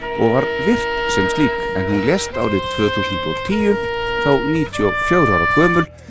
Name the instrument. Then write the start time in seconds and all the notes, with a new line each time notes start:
oboe
0.01 A#4
2.33 C5
3.50 A#4
4.72 D5